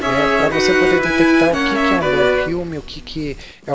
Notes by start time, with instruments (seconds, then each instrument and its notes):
0.00 cello C#4, viola G#4, trumpet C#5, violin E5
0.51 cello D#4, viola F#4, trumpet B4, violin F#5
0.97 cello E4, viola E4, violin G#5
1.50 cello A#3, viola C#4, trumpet C#5, violin F#5
1.75 violin E5
1.99 cello B3, viola F#4, trumpet B4, violin D5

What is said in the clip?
né? Pra você poder detectar o que, que é um bom filme, o que, que é